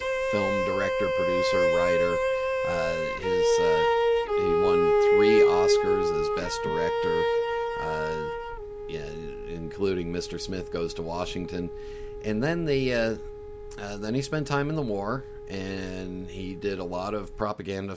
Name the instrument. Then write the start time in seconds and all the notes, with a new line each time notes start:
violin
0.00 C5
3.21 A#4
4.26 G#4
6.43 A#4
8.57 G#4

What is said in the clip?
film director, producer, writer. Uh, his uh, he won three Oscars as best director, uh, yeah, including Mr. Smith Goes to Washington, and then the uh, then he spent time in the war. And he did a lot of propaganda